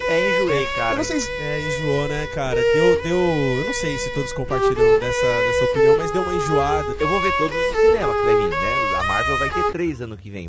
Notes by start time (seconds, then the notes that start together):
0.00 B4
0.47 C#5
0.97 B4
2.51 A#4
2.99 B4
4.50 G4
4.76 A4
5.00 B4
5.75 A4
5.99 G#4
6.99 C#5
7.50 B4
7.73 A4
8.01 G#4
8.51 C#5
9.00 D#5
9.50 G#4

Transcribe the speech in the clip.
É, enjoei, cara. Eu não sei se... É, enjoou, né, cara? Deu, deu. Eu não sei se todos compartilham dessa, dessa opinião, mas deu uma enjoada. Eu vou ver todos no cinema que vai vir, né? A Marvel vai ter três ano que vem.